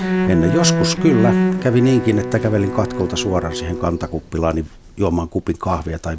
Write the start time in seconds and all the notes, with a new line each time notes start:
0.00 F#3
0.30 E3
0.97 F#3
1.58 B2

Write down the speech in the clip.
ennen. Joskus kyllä kävi niinkin, että kävelin katkolta suoraan siihen kantakuppilaan niin juomaan kupin kahvia tai